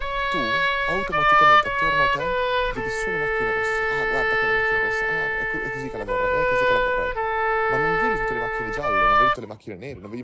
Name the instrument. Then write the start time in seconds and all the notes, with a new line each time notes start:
oboe
0.00 C#5
1.11 D5
1.63 C#5
2.18 B4
2.75 A4
6.07 B4
7.15 A4
8.81 D5